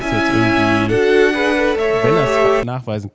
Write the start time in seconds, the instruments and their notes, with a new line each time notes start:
0.00 cello C#4, viola E4, violin E5 G#5
0.88 cello D4, viola F#4, violin A4 F#5
1.33 viola G#4, violin B4
1.57 viola A4
1.75 cello A3, violin C#5 E5
2.24 viola G4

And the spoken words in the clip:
es jetzt irgendwie, wenn er es nachweisen